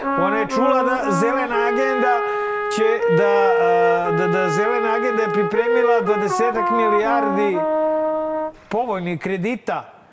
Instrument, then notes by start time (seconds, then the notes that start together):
trombone
0.00 C#4
0.48 C4
1.00 C#4
1.52 G#4
2.99 A#4
4.04 G#4
5.53 A#4
6.05 G#4
6.29 F#4
6.55 F4
7.03 C#4
7.52 D#4